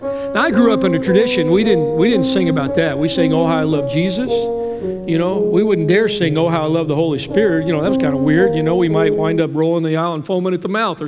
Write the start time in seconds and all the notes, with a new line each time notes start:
0.01 C#4
0.52 C4
1.05 B3
1.61 A#3
2.11 C4
2.65 C#4
3.15 C4
3.71 C#4
4.27 A#3
4.81 F#3
5.30 G#3
6.21 C#3
7.30 C#4
7.85 C4
8.37 A#3
8.88 G#3